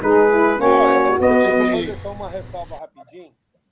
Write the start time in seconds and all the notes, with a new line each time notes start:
0.00 G#3 D#4 G#4 B4
0.29 E4
0.56 A#3 C#4 F#4 C#5
1.18 B3 D#5